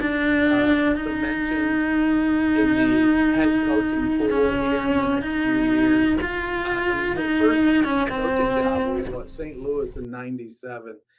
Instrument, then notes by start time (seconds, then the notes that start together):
cello
0.00 D4
0.95 D#4
4.30 C#4
5.21 D#4
6.21 F4
7.16 D#4
7.84 C#4
8.09 C4